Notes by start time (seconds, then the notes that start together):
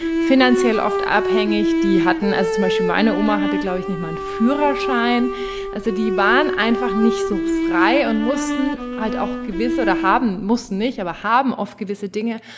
0.00 E4
0.37 F#4
0.72 G4
1.12 F#4
1.46 E4
2.21 A4
2.95 D4
3.66 G4
5.86 F#4
6.59 G4
7.31 E4
8.04 D4
8.77 B3
9.52 E4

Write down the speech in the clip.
finanziell oft abhängig. Die hatten, also zum Beispiel meine Oma hatte, glaube ich, nicht mal einen Führerschein. Also die waren einfach nicht so frei und mussten halt auch gewisse oder haben, mussten nicht, aber haben oft gewisse Dinge